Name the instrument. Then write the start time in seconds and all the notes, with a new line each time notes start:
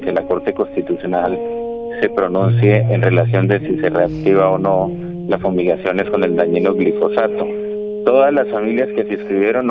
tuba
0.00 C#4
1.21 A#3
2.39 A#2
3.57 D#3
4.79 F3
5.40 F#3
6.01 G#3